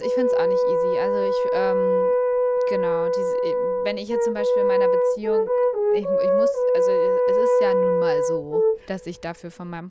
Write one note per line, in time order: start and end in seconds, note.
0.00 4.08 B4
4.08 4.35 A#4
4.35 5.18 B4
5.22 5.46 A4
5.46 5.73 B4
5.73 6.01 G#4
6.02 6.53 C#5
6.53 8.46 B4
8.51 8.78 A4